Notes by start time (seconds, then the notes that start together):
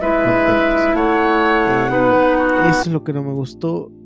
0.00 G#3 E4 B4 E5
0.93 A3 C#5 F#5
1.87 B3 D#4 B4
2.37 F#4